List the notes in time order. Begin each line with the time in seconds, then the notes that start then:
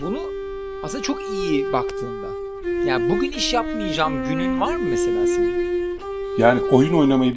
0.00 G4
2.63 F4
3.35 D#4
4.02 C4
4.64 F4
6.00 G4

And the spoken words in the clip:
bunu aslında çok iyi baktığında. Yani bugün iş yapmayacağım günün var mı mesela senin? yani oyun oynamayı